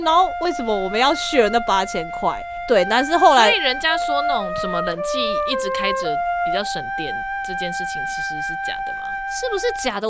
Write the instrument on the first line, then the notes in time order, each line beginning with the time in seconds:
flute
0.01 F5
2.74 G5
3.87 F5
4.39 D#5
4.96 D5
5.51 C5
6.04 F5
6.61 G5